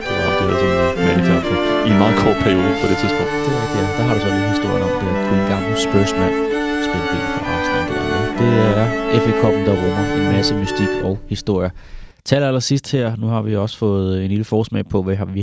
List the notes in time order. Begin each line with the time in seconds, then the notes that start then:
0.00 B3 G4 D5 G5
0.48 C4 C5 E5
0.95 F3 C4 A4 F5
1.22 G4 E5
1.41 A#3 D4 F4 D5
1.62 A3
1.87 G3 A#4 E5
2.31 A3 C#4 A4
2.57 F5
2.77 D3 D4
3.25 F#5
4.19 D4
4.65 B3 B4
5.09 G3 E5
5.56 A3 C#4 A4
6.50 D4 F#5
6.96 C#4
7.40 B3 B4 G5
7.86 A3 F#4 F#5
8.34 G3 B4 E5
8.75 A3 A4
8.83 C#4
9.71 D3 D4 F#5
10.63 D4 F#4 A5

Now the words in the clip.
Det var ham, de havde som manager på, i en meget kort periode på det tidspunkt. Det er rigtigt, ja. Der har du så lidt historien om det, at kunne en gammel Spurs-mand spænde ben for Arsenal der. Ja, det er FA Cup'en, der rummer en masse mm. mystik og historie. Til aller sidst her, nu har vi også fået en lille forsmag på, hvad vi